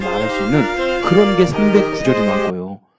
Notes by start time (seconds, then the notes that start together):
0.00 F4 G#4 C5 F5
0.22 D#4 G4
0.50 D4 F4 A#4
0.76 C4 C5
1.00 A#3 D5
1.49 D#3 G4 A#4 D#5
2.03 G#3 G#4 C5
2.28 G4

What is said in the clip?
말할 수 있는 그런 게 309절이 넘고요.